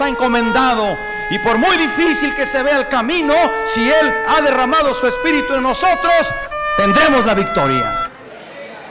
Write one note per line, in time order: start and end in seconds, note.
0.00 0.81 A#4
0.82 3.20 G#4
3.20 4.82 A4
4.85 5.66 B4
5.67 6.48 C#5
6.50 7.28 D5
7.28 8.08 E5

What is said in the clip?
ha encomendado. Y por muy difícil que se vea el camino, si Él ha derramado su Espíritu en nosotros, tendremos la victoria.